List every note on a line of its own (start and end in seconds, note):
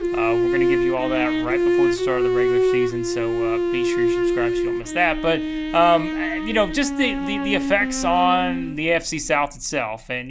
0.00 0.97 F4
0.98 1.46 D#4
1.48 1.96 F4
1.96 2.89 F#4
2.89 4.83 F4
4.84 6.78 D#4
6.79 7.76 C#4
7.76 8.73 C4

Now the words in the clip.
Uh, we're going to give you all that right before the start of the regular season, so uh, be sure you subscribe so you don't miss that. But um, you know, just the, the, the effects on the AFC South itself, and